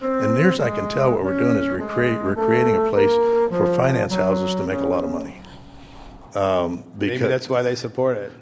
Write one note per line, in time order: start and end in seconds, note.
0.00 0.58 C4
0.59 1.17 G#3
1.23 1.78 C#4
1.78 2.35 G#3
2.35 2.93 A3
2.94 3.50 A#3
3.50 4.08 F3
4.09 4.68 F#3
4.68 5.26 C#3